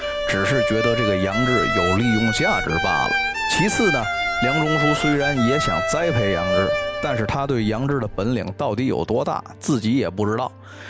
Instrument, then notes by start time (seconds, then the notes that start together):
violin
0.00 D5
1.31 E5
2.00 F#5
2.69 G5
3.34 A5
3.68 G5
4.02 F5
4.65 E5
4.98 F5
5.19 G5
5.35 E5
6.02 D5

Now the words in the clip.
只是觉得这个杨志有利用价值罢了。其次呢，梁中书虽然也想栽培杨志。但是他对杨志的本领到底有多大，自己也不知道。